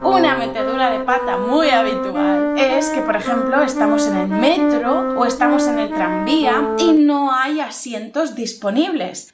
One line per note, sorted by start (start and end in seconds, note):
0.00 0.54 C3
0.56 1.05 C4
1.05 1.59 B3
1.59 2.13 C4
2.13 2.66 D4
2.68 3.21 D#4
3.23 3.74 C4
3.74 4.27 D4
4.29 4.56 D#4
4.56 4.82 D4
4.83 5.36 C4
5.38 5.89 D4
5.89 6.40 D#4
6.40 6.94 A3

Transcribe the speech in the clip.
Una metedura de pata muy habitual es que, por ejemplo, estamos en el metro o estamos en el tranvía y no hay asientos disponibles.